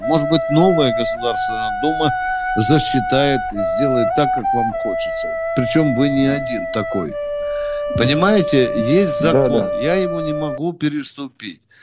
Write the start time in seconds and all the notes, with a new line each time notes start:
0.00 E5
1.16 F#5
3.54 E5
4.10 F#5
4.42 G5
4.71 E5
7.06 D5